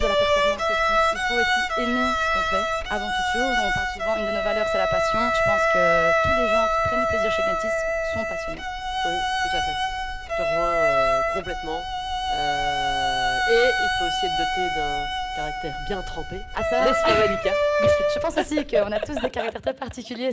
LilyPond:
\new Staff \with { instrumentName = "violin" } { \time 4/4 \tempo 4 = 105 d''4 e''4 fis''4 e''4~ | e''4 fis''2 e''4~ | e''1~ | e''2. fis''4~ |
fis''2 e''2 | fis''1~ | fis''1~ | fis''4 e''4. d''4. | }